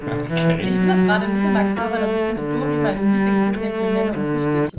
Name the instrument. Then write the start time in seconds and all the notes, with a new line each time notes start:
cello
0.00 D3
0.29 E3
0.61 F#3
1.18 G3
1.79 A3
2.36 D3
2.95 G3
3.55 A3
4.14 D3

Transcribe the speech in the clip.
Okay. finde das gerade ein bisschen makaber, dass ich finde Dory meinen Lieblings-Disney-Film nenne und Fischstäbchen